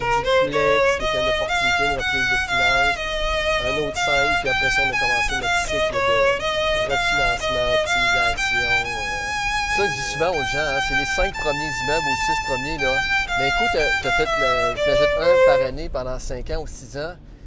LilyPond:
\new Staff \with { instrumentName = "violin" } { \time 4/4 \tempo 4 = 122 ais'8 c''8 cis''4 dis''4 f''4 | fis''4 f''4 dis''2 | f''4 g''4 gis''8. fis''16 f''8 dis''8 | cis''4 dis''4 f''4 dis''4 |
f''4 g''4 gis''2~ | gis''4 g''2 a''4~ | a''2 g''4 f''4 | g''8 f''8 e''4 d''4 c''4 | }